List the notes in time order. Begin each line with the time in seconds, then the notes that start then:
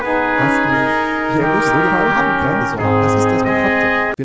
0.00 B3 D#4 G#4 B4
0.35 C#4
0.72 D#4 A#4
1.40 D#3 G4
2.10 C#4
2.77 G#2 C4 D#4 G#4
3.44 G#3 G#4 D#5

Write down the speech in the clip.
hast du wir müssen, Rückhalt, wir haben keine ja? Sorgen. Das ist das Bekloppte. Wir